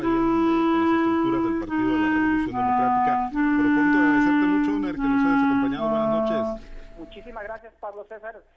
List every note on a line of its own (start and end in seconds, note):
0.00 1.64 E4
1.66 2.48 D#4
2.48 3.31 B3
3.31 4.94 D4
4.94 5.75 C#4
5.75 6.58 A3